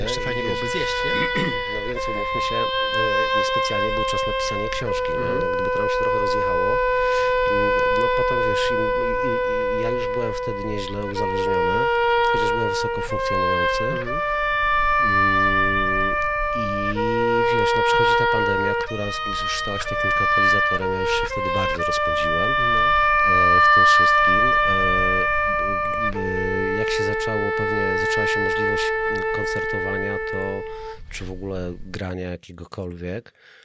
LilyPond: \new Staff \with { instrumentName = "oboe" } { \time 4/4 \tempo 4 = 62 b'2 c''2~ | c''4 b'2.~ | b'2.~ b'8 ais'8~ | ais'4. c''4 d''4.~ |
d''4. ais'2 dis''8~ | dis''8 d''4 ais'8 c''8 d''4.~ | d''2. a'4~ | a'1 | }